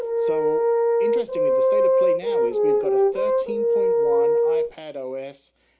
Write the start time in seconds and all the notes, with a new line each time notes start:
0.00 A#4
1.28 C5
2.22 A#4
2.51 G#4
2.82 G4
3.14 C5
3.46 A#4